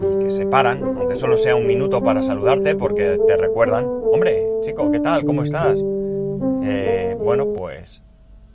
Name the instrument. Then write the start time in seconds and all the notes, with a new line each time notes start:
tuba
0.00 G3
0.81 C4
0.97 B3
1.23 A3
1.62 G3
2.00 C4
2.41 G3
2.82 G#3
3.18 A3
3.63 B3
4.01 A3
4.79 D4
5.19 D3
5.61 G3
6.40 C4
6.84 A#3
7.18 G#3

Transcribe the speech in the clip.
y que se paran, aunque solo sea un minuto para saludarte porque te recuerdan, hombre, chico, ¿qué tal? ¿Cómo estás? Eh, bueno, pues